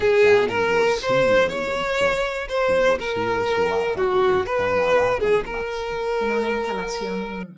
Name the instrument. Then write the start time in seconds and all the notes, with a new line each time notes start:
violin
0.00 G#4
0.48 A#4
1.01 C5
1.49 C#5
2.49 C5
2.99 A#4
3.96 F#4
4.46 B4
5.19 G#4
5.45 A#4